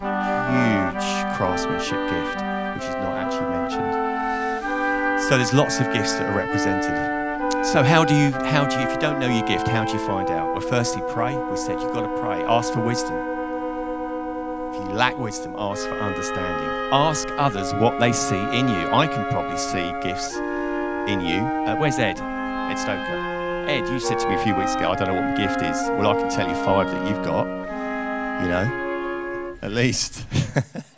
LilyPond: <<
  \new Staff \with { instrumentName = "flute" } { \time 4/4 \tempo 4 = 65 g'4 d''2 e''4 | fis''4 g''2 fis''4 | g''4 e''4 fis''8 g''16 a''16 g''8 fis''8~ | fis''1~ |
fis''4 gis''2 f''4~ | f''2 gis''4 g''4 | gis''2 g''4 f''4~ | f''4 dis''2 cis''4 | }
  \new Staff \with { instrumentName = "oboe" } { \time 4/4 d'4 g'2. | a'4 g'4 a'2 | b'4 g'4 c''4 b'4~ | b'1~ |
b'4 dis''2 cis''4~ | cis''2 ais'2 | c''2 cis''8 dis''8 gis'4 | ais'2 gis'2 | }
  \new Staff \with { instrumentName = "clarinet" } { \time 4/4 b8 a8 b8 c'8 d'8 b8 c'4~ | c'4 d'4 a4 d'4~ | d'4 c'8 e'2~ e'8 | dis'1~ |
dis'4 gis'2.~ | gis'2 f'4 dis'4 | c'4 f'4. dis'8 cis'4~ | cis'2 c'4 f'4 | }
  \new Staff \with { instrumentName = "bassoon" } { \time 4/4 g8 fis8 g8 a8 b8 g8 c'8 b8 | a4 b4 cis'4 d'4 | b4 c'4 a4 b4~ | b1~ |
b4 c'2 cis'4~ | cis'2 d'4 dis'4 | gis4 f4 ais8 c'8 cis'8 c'8 | ais8 gis8 fis4 gis4 cis4 | }
>>